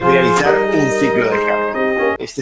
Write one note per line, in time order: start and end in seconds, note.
0.00 0.42 F3
0.00 0.43 F4
0.00 0.44 G#4
0.00 0.42 C5
0.43 1.29 G3
0.43 1.95 D#4
0.43 0.65 A#4
0.43 1.31 D#5
0.65 0.87 G#4
0.88 1.31 A#4
1.29 1.73 G#3
1.29 1.74 G#4
1.29 1.74 C5
1.74 1.96 C4
1.74 2.16 G4
1.74 2.16 D#5
1.97 2.16 A#3
1.97 2.16 C#4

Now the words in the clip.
realizar un ciclo de carga. Este